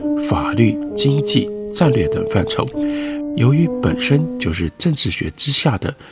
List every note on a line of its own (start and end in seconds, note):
0.00 0.88 D4
0.88 1.79 G#3
1.81 2.72 A3
2.73 3.62 D4
3.62 4.52 B3